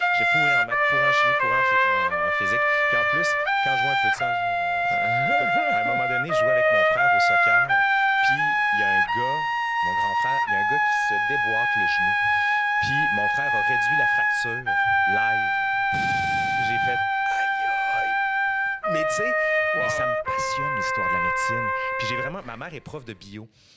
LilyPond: \new Staff \with { instrumentName = "trumpet" } { \time 4/4 \tempo 4 = 86 f''4 d''4 c''4 d''4~ | d''4 g''4 f''2~ | f''4 dis''4 f''4 g''4 | gis''4 ais''2 gis''4~ |
gis''1~ | gis''4 g''2.~ | g''2. dis''4~ | dis''4 c''2. | }